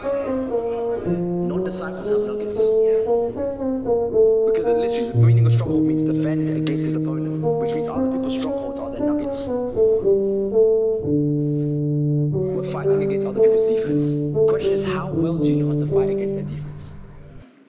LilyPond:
\new Staff \with { instrumentName = "tuba" } { \time 4/4 \tempo 4 = 117 cis'8 c'8 ais4 f4 fis4 | gis4 a4 ais8 cis'8 c'8 ais8 | a4 ais4 ais,4 dis4~ | dis2~ dis8 ais4 c'8~ |
c'8 cis'4 d'8 cis'8 b8 a8 g8~ | g8 a4 d2~ d8 | fis4 g4 a4 d4 | a8 g8 fis8 e8 d4 g4 | }